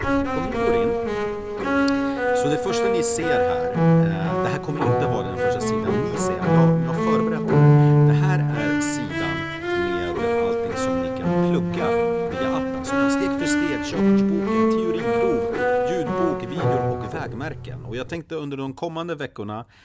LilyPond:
\new Staff \with { instrumentName = "double bass" } { \time 4/4 \tempo 4 = 112 cis'8 c'8 ais4 gis4 cis'4 | b4 ais4 b4 e4 | fis4 b,4 b8 a8 gis8 fis8 | e4 a4 d2 |
d'4 e'4 f'4 ais4 | c'4 f4 ais4 c'4 | cis'4 d'4 g4 a4 | ais4 b4 fis4 b,4 | }